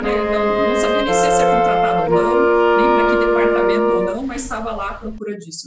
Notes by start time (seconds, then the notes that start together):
0.00 G#3 G#4 C5 D#5
1.05 F3 A4 F5
2.05 A#3 F4 A#4
2.12 D5